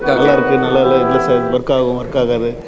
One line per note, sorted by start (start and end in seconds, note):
0.00 0.81 D#3
0.00 1.58 B3
0.00 0.79 F#4
0.00 0.59 B4
0.61 0.81 A4
0.80 1.62 E3
0.80 1.59 E4
0.80 1.60 G4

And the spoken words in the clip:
நல்லா இருக்கு நல்லா இல்லை இல்லை சார் ஒர்க் ஆகும் ஒர்க் ஆகாது.